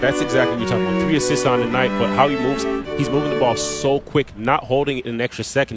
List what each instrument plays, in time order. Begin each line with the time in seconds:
0.00 cello B3, viola D4, violin F#4 D5
0.27 viola E4, violin G#4
0.57 cello F#3, viola F#4, violin A#4 C#5
0.87 viola E4
1.10 cello B2, viola D4, violin F#4
1.16 violin B4
1.69 cello G3, violin B4 E5
2.27 cello A3, viola C#4, violin A4
2.57 violin G4
2.81 cello D3, violin F#4 D5
2.87 viola A3